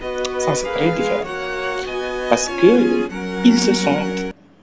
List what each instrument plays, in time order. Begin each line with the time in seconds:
0.00 cello B3, viola F#4, violin B4 D#5
0.61 cello A#3, viola G#4, violin F5
0.93 cello G#3
1.22 cello A#3, viola F#4, violin C#5 F#5
1.84 cello B3, violin D#5 G#5
2.47 cello C#4, viola F4, violin C#5
2.79 violin G#4
3.09 cello F#3, viola C#4, violin A#4 F#5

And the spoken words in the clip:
Ça, c'est très différent. Parce que ils se sentent,